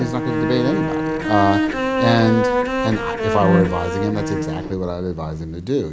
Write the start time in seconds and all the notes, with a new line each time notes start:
0.00 D#3
1.22 D#4
1.72 C4
2.18 B3
2.66 C4
2.94 A#3
3.18 A3
3.40 F3
3.66 A#3
4.13 D#3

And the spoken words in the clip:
He's not going to debate anybody. Uh, and and if I were advising him, that's exactly what I'd advise him to do.